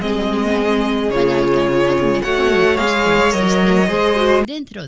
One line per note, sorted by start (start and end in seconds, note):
0.00 1.09 G#3
0.00 1.12 C4
0.00 2.23 G#4
0.00 1.10 D#5
1.09 2.20 C#3
1.09 2.24 F4
1.09 2.22 C#5
2.22 2.78 A3
2.22 2.77 F#4
2.22 3.88 C#5
2.22 2.77 F#5
2.77 3.33 G#3
2.77 3.31 G#4
2.77 3.32 F5
3.31 3.88 F#3
3.31 3.87 A#4
3.31 4.43 D#5
3.88 4.44 G#3
3.88 4.15 G#4
3.88 4.44 C5
4.16 4.43 F#4